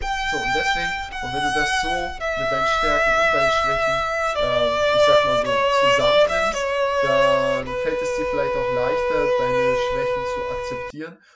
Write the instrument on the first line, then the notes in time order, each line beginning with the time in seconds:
violin
0.01 G5
1.12 F#5
2.20 E5
4.35 D5
5.45 C#5
6.00 D5
6.28 E5
6.53 C#5
7.66 B4